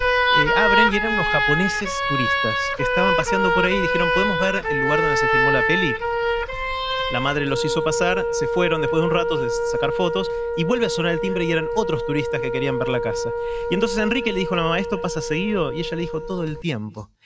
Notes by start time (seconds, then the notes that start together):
0.00 B4
0.45 A#4
0.91 G#4
1.84 C#5
2.78 B4
3.26 A#4
3.69 B4
4.63 A4
6.00 A#4
6.47 C5
7.37 A#4